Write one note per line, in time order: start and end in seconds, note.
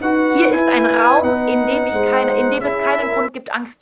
0.00 0.52 D#4
0.00 0.52 F#4
0.00 1.92 B4
0.00 0.52 F#5
0.52 1.22 E4
0.52 1.21 E4
0.52 1.22 G#5
1.21 1.92 B3
1.21 2.60 D#4
1.21 2.60 F#5
1.92 2.60 G#3
1.92 2.62 C5
2.60 3.28 C#4
2.60 3.28 E4
2.60 2.97 G#4
2.60 3.28 E5
2.99 3.28 A#4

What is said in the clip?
hier ist ein Raum, in dem, ich keine, in dem es keinen Grund gibt, Angst